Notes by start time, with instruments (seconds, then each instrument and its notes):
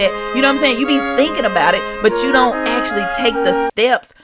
0.00 bassoon G#3, clarinet G#4, oboe C5, flute D#5
0.81 bassoon C#4, oboe C#5, flute F5
1.24 bassoon G#3, oboe C5, flute D#5
2.06 bassoon A#3, clarinet F4, oboe A#4, flute C#5
2.48 bassoon C4, clarinet D#4, oboe G#4, flute D#5
2.89 bassoon C#4, clarinet C#4, flute F5
3.30 bassoon A#3, oboe A#4, flute G5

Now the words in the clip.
that. You know what I'm saying? You be thinking about it, but you don't actually take the steps